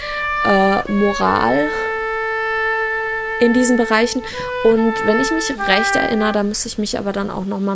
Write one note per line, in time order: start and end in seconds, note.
0.00 0.85 D5
0.86 1.24 C#5
1.24 4.31 A4
4.33 4.75 B4
4.76 5.57 A4
5.57 6.42 G4